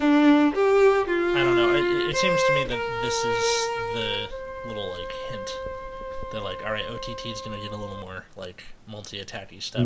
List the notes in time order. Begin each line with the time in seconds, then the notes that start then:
0.00 D4
0.54 G4
1.07 F4
2.12 C5
2.71 A#4
4.30 C5